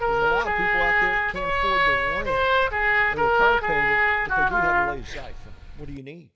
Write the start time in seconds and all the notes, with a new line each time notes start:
0.00 A#4
0.45 G#4
1.34 C#5
2.25 C5
2.71 G#4
3.16 A#4
3.61 G#4
4.29 F#4
4.50 F4